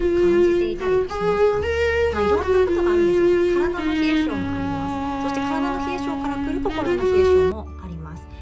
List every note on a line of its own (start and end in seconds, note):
0.00 0.78 F4
0.79 1.06 F#4
1.09 1.62 G#4
1.62 2.13 A#4
2.13 2.40 G#4
2.43 2.67 F#4
2.67 3.74 F4
3.77 4.28 D#4
4.28 6.69 C#4
6.69 6.83 D#4
6.85 6.98 F4
6.98 7.52 F#4